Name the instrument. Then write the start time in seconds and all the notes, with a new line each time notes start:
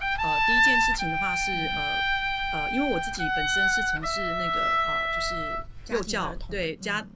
oboe
0.00 G5
0.17 A5
0.98 G5
3.18 F#5
4.02 E5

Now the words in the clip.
呃，第一件事情的话是，呃，呃，因为我自己本身是从事那个呃，就是幼教，对家。